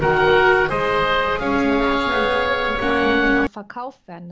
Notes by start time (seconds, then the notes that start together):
0.00 D#3 F#4 A#4 F#5
0.68 G#3 G#4 C5 D#5
1.39 C#4 C#5 F5
2.08 B3
2.80 A#3 C#4 F#5